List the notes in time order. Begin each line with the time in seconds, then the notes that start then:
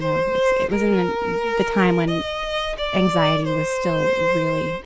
0.00 C5
0.71 A#4
2.07 D#5
2.77 D5
3.44 C5